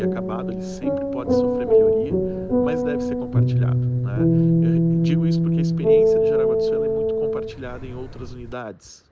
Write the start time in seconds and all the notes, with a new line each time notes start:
0.00 F#3
0.82 C#4
1.27 B3
1.67 A3
2.10 F#3
2.50 B3
3.33 B2
4.16 E3
5.83 A3